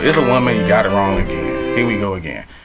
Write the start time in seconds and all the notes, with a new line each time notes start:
0.00 G3 G4 C5 E5
0.42 F3 A4 D5
0.82 G3 G4 B4
1.05 F4
1.22 C3 E4 G4 C5